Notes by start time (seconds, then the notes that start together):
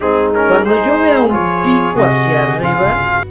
0.00 G#3 C4 D#4 G#4
0.34 C#4 A#4
0.65 D#4 G#4 C5
1.29 F3 F4 C#5
1.94 C3 F#4 D#5
2.61 C#3 F4 F5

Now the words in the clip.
Cuando yo vea un pico hacia arriba,